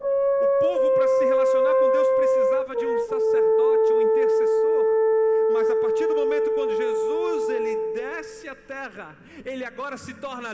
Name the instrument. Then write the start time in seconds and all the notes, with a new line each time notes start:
horn
0.00 C#5
0.73 C5
2.73 A#4
3.08 A4